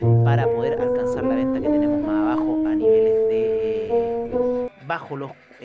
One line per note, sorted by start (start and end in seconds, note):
0.01 0.40 A#2
0.40 0.78 A#3
0.78 1.18 B3
1.21 1.61 C4
1.64 2.02 D4
2.02 2.80 D#4
2.80 3.89 A3
3.89 4.29 A#3
4.32 4.68 B3